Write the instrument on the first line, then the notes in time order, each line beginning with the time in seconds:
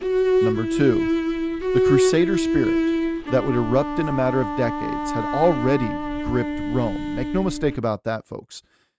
viola
0.01 F#4
0.55 E4
1.61 F#4
2.15 E4
3.25 D4